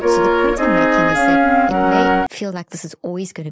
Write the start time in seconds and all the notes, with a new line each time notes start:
0.00 A#3 F4 A#4 C#5
0.56 C4 D#4 G#4 D#5
1.14 C#4 F5
1.41 C4
1.68 F#3 C#4 A#4 F#5